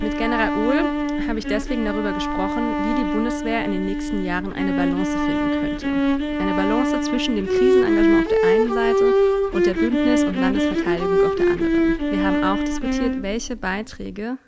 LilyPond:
\new Staff \with { instrumentName = "viola" } { \time 4/4 \tempo 4 = 145 d'2.~ d'8 cis'8 | d'1~ | d'2. cis'4 | d'2 cis'4 d'4~ |
d'2 fis'4 e'4 | a'4 g'2 f'8 e'8 | d'4 c'8 d'8 e'16 f'16 g'4 f'8 | e'4 d'2 c'4 | }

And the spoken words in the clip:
Mit General Uhl habe ich deswegen darüber gesprochen, wie die Bundeswehr in den nächsten Jahren eine Balance finden könnte. Eine Balance zwischen dem Krisenengagement auf der einen Seite und der Bündnis- und Landesverteidigung auf der anderen. Wir haben auch diskutiert, welche Beiträge